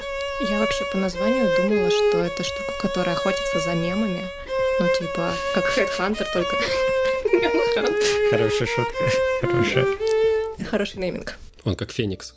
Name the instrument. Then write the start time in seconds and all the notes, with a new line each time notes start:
violin
0.00 C#5
1.14 C5
1.69 G#4
2.24 C#5
4.47 C5
5.01 C#5
6.14 D#5
6.39 C#5
6.67 C5
7.27 A#4
7.80 G#4
8.64 A#4
8.93 C5
9.42 F4
9.72 G4
9.99 A4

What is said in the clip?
Я вообще по названию думала, что это штука, которая охотится за мемами. Ну, типа, как Headhunter, только мемхант. Хорошая шутка, хорошая. Хороший нейминг. Он как Феникс.